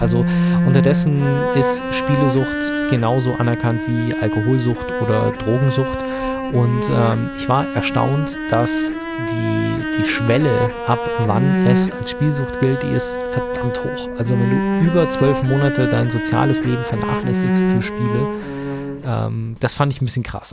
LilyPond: \new Staff \with { instrumentName = "cello" } { \time 4/4 \tempo 4 = 101 f2 b4 c'4 | d'4 dis'2. | b4 c'2 gis4 | cis'2 dis'4 e'4~ |
e'8 dis'8 cis'8 b8 ais4 fis4 | b1 | g4 c'4 d'4 dis'4 | ais8 gis8 fis4 gis4 cis4 | }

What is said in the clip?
Also unterdessen ist Spielesucht genauso anerkannt wie Alkoholsucht oder Drogensucht. Und ähm, ich war erstaunt, dass die, die Schwelle, ab wann es als Spielsucht gilt, die ist verdammt hoch. Also wenn du über zwölf Monate dein soziales Leben vernachlässigst für Spiele, ähm, das fand ich ein bisschen krass.